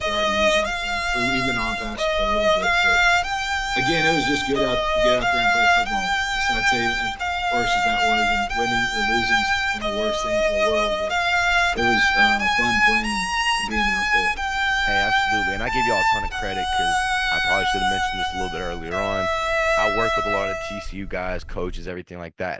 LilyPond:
\new Staff \with { instrumentName = "violin" } { \time 4/4 \tempo 4 = 92 dis''4 f''2 dis''4 | f''4 g''2 dis''4 | f''4 g''2 f''4~ | f''4 g''2 dis''4~ |
dis''4 f''4 g''4 gis''4 | ais''4 gis''4 g''2 | a''4 fis''2.~ | fis''4 e''2. | }